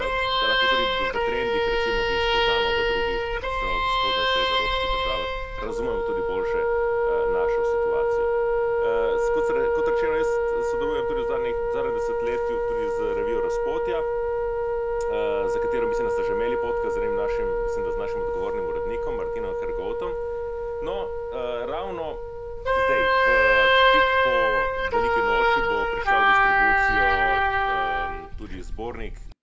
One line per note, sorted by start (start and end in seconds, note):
0.00 1.13 C5
1.13 3.40 A#4
3.42 5.65 C5
5.65 22.63 A#4
22.65 24.91 C5
24.92 26.05 A#4
26.05 28.31 G4